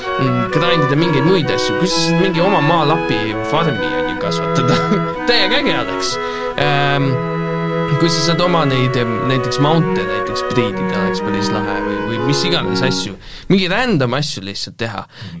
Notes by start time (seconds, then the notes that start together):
0.00 A#3 F#4 C#5 F#5
0.25 F#3 E5
0.49 B3 B4 D5
0.94 C#4 E4 A#4 C#5
1.40 D#4 F#4 B4 F#5
1.88 E4 G#5
2.32 C#4 C#5 A5
2.79 B3 G#4 G#5
3.29 A3 C#5 F#5
3.75 B3 D#4 B4
4.22 E3 G#4 E5
5.14 B3 D#4 F#5
5.60 C#4 E4 E5
5.83 F#4 A#4
6.05 B3 G#4 B4
6.54 F#4 D#5
6.98 E3 G#4 E5
7.93 E4
8.38 C#4 C#5
8.84 A#3 F#4
9.33 B3 D#5
9.58 B4
9.79 F#3 A#4 C#5
10.01 A#3 C#5
10.27 B3 D#5
10.50 B4
10.71 F#3 A#4 C#5
11.17 G3 D#4 D#5
11.64 G#3 B4
12.11 C#3 F4 G#4
12.57 F#3 C#4 F#4 A#4